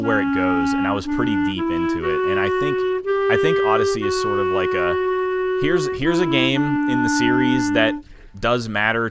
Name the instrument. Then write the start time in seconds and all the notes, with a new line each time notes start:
clarinet
0.00 C#4
1.04 D4
1.55 E4
2.00 F#4
3.04 G4
3.99 F#4
6.02 E4
6.51 D4